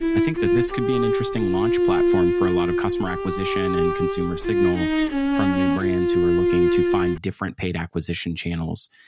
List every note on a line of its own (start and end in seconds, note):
0.00 0.34 E4
0.35 0.69 F4
0.69 1.37 G4
1.37 3.05 F4
3.05 4.42 G4
4.44 4.75 F4
4.75 5.09 D#4
5.10 5.79 C#4
5.79 7.16 F4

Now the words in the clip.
I think that this could be an interesting launch platform for a lot of customer acquisition and consumer signal from new brands who are looking to find different paid acquisition channels.